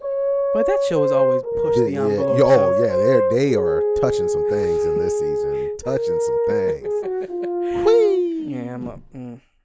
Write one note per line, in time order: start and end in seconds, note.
0.00 0.94 C#5
0.94 1.43 C5
1.43 1.92 A#4
1.92 2.16 G#4
2.16 2.88 C#5
2.88 3.37 C5
3.38 5.82 G#4
5.83 6.80 A#4
6.81 7.02 G#4
7.02 7.26 F#4
7.28 8.26 F4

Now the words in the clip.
But that show has always pushed the Yeah, envelope. yeah. so- Oh yeah, they're they are touching some things in this season. touching some things. Whee! Yeah, I'm up. Mm,